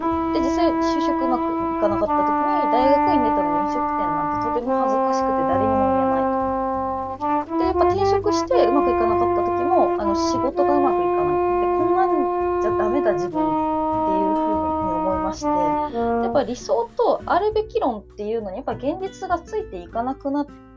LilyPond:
\new Staff \with { instrumentName = "saxophone" } { \time 4/4 \tempo 4 = 117 e'1 | d'1~ | d'4 c'2.~ | c'2 d'8 e'8 f'8 g'8 |
e'8 f'2. e'8~ | e'8 f'2.~ f'8~ | f'2 dis'2~ | dis'2 d'4 ais4 | }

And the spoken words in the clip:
で実際就職うまくいかなかった時に大学院出たのに飲食店なんてとても恥ずかしくて誰にも言えないとか。でやっぱ転職してうまくいかなかった時もあの仕事がうまくいかないでこんなんじゃダメだ自分っていうふうに思いましてやっぱ理想とあるべき論っていうのにやっぱ現実がついていかなくなって